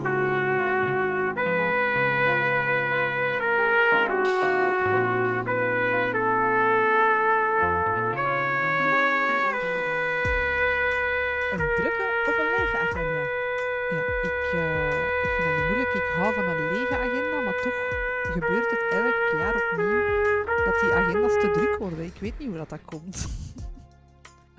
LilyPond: \new Staff \with { instrumentName = "trumpet" } { \time 4/4 \tempo 4 = 88 fis'2 b'2~ | b'4 ais'4 fis'2 | b'4 a'2. | cis''2 b'2~ |
b'4 ais'2 b'4~ | b'1~ | b'2. ais'4~ | ais'4 gis'4 ais'4 gis'4 | }